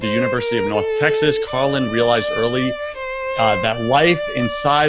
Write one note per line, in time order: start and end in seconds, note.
0.00 0.35 C5
0.35 0.72 A#4
0.72 1.46 A4
1.46 2.94 D5
2.94 3.68 C5
3.71 4.82 D5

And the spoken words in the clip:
the University of North Texas, Carlen realized early uh, that life inside